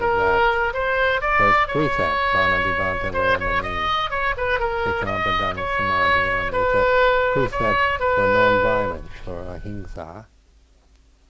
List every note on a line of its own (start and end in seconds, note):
0.00 0.73 A#4
0.73 1.21 C5
1.21 1.67 D5
1.67 3.12 C#5
3.13 3.37 C5
3.40 3.62 C#5
3.62 4.10 D#5
4.10 4.34 C#5
4.37 4.59 B4
4.59 5.06 A#4
5.06 5.54 D#5
5.56 6.52 C#5
6.52 7.49 B4
7.51 7.99 C#5
7.99 8.96 B4